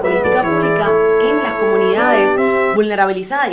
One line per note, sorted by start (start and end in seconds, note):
0.00 0.23 G#3
0.00 0.42 B3
0.00 0.21 B4
0.00 0.23 E5
0.23 0.42 F#3
0.23 0.44 A4
0.23 0.43 D5
0.42 0.83 E3
0.42 1.96 E4
0.42 0.84 G#4
0.42 0.62 C#5
0.62 0.83 D5
0.84 1.96 A3
0.84 2.07 A4
0.84 1.97 C#5
1.96 2.36 B3
1.96 2.38 D4
1.96 2.37 D5
2.08 2.77 G4
2.36 2.77 C4
2.36 2.77 E5